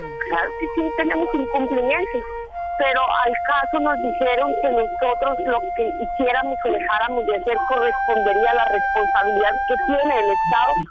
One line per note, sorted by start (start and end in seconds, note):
0.00 2.47 A#4
2.47 7.47 F5
7.52 9.98 G5
9.98 10.82 A5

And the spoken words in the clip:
Claro que sí tenemos incumplimientos, pero al caso nos dijeron que nosotros lo que hiciéramos o dejáramos de hacer correspondería a la responsabilidad que tiene el Estado.